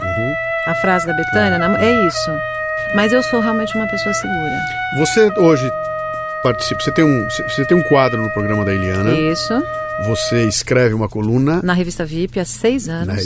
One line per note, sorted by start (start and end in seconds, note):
0.00 1.05 E5
1.07 1.58 F#5
1.58 2.11 E5
2.13 3.69 D#5
3.69 4.22 E5
4.22 5.28 F#5
5.28 10.55 D#5